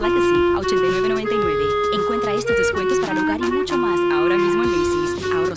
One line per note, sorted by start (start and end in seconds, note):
0.01 0.60 F4
0.60 1.22 F#4
1.22 2.44 G#4
2.44 2.73 A#4
2.73 3.04 F#4
3.06 3.36 D#4
3.38 3.49 F4
3.49 3.64 F#4
3.68 5.20 F4
5.20 5.50 F#4